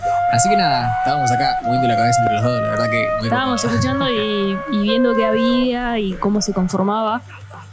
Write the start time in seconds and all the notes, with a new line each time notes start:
0.00 F5
0.79 F#5
1.62 F5
2.40 D#5
3.23 C#5
4.86 C5